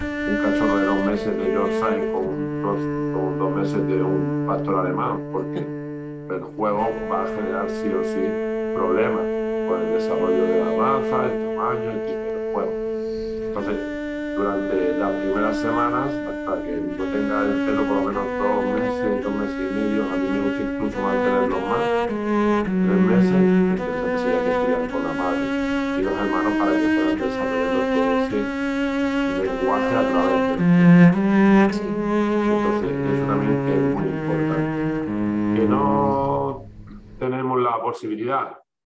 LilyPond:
\new Staff \with { instrumentName = "cello" } { \time 4/4 \tempo 4 = 53 d'4 a4 d2~ | d2 a2~ | a1 | d'2. cis'4 |
b4 cis'4. b8 ais8 gis8 | fis4 b4 cis'4 dis'4 | c'4 cis'4 c'4 f8 g8 | gis4 cis4 dis4 gis,4 | }